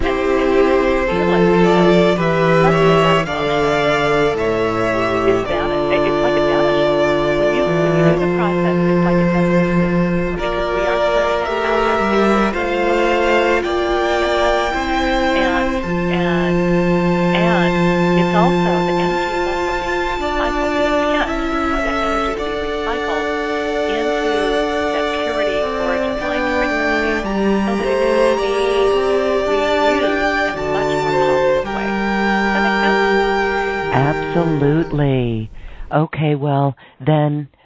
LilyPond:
<<
  \new Staff \with { instrumentName = "violin" } { \time 4/4 \tempo 4 = 55 c''4. d''8 e''4 f''4 | e''4 d''2~ d''8 c''8~ | c''4. d''4 e''4 f''8~ | f''8 g''2 a''4.~ |
a''1~ | a''8 fis''2.~ fis''8 | g''4 ais''2 a''8 g''8 | a''4 g''2. | }
  \new Staff \with { instrumentName = "violin" } { \time 4/4 g'4 a'4 b'8 cis''8 d''4 | cis''4 a'2.~ | a'4. ais'2 c''8~ | c''8 d''4 c''2~ c''8~ |
c''2~ c''8 d''4 e''8~ | e''8 d''2.~ d''8~ | d''4. c''8 d''2~ | d''8 c''8 ais'2. | }
  \new Staff \with { instrumentName = "viola" } { \time 4/4 e'4 f'4 g'4 a'4~ | a'8 g'8 f'2.~ | f'2~ f'8 g'4 f'8~ | f'4. e'4 f'4.~ |
f'2.~ f'8 e'8 | a'1 | d'4 g'2. | fis'4 g'2. | }
  \new Staff \with { instrumentName = "cello" } { \time 4/4 c'4 f4 e4 d4 | a,4 d2 e8 f8~ | f4. ais4 a8 g8 a8~ | a8 ais4 c'4 f4.~ |
f4. f'4 d'4 cis'8~ | cis'8 d'2. c'8 | b8 a8 g8 a8 ais8 c'8 d'4 | d4 g2 dis4 | }
>>